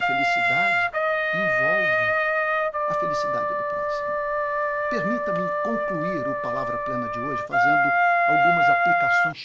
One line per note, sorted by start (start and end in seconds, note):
0.00 0.91 F5
0.93 2.72 D#5
2.72 7.49 D5
7.51 9.33 F5